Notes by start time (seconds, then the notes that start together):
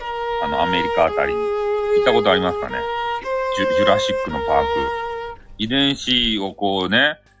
0.00 A#4
1.07 G#4
2.68 A#4
3.23 C5
4.29 A#4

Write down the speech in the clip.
あの、アメリカあたりに。行ったことありますかね？ジュジュラシックのパーク。遺伝子をこうね、